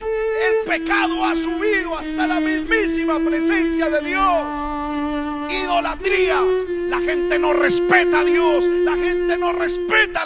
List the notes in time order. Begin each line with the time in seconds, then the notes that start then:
0.01 A4
0.65 E4
1.99 D#4
2.66 E4
3.99 D4
6.00 F#4
6.65 F4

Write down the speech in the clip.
El pecado ha subido hasta la mismísima presencia de Dios. Idolatrías. La gente no respeta a Dios. La gente no respeta